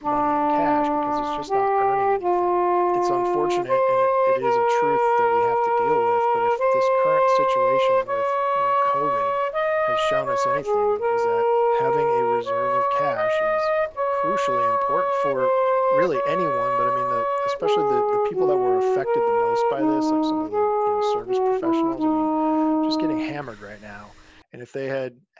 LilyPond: \new Staff \with { instrumentName = "saxophone" } { \time 4/4 \tempo 4 = 82 d'2 g'4 f'4~ | f'4 c''4 ais'2~ | ais'4 c''2 cis''4~ | cis''4 dis''4 cis''8 gis'8 ais'4~ |
ais'4 cis''4 dis''4 cis''4~ | cis''4 c''4 cis''2 | gis'4 fis'4 ais'4 dis'4 | gis'4 fis'8 e'8 dis'2 | }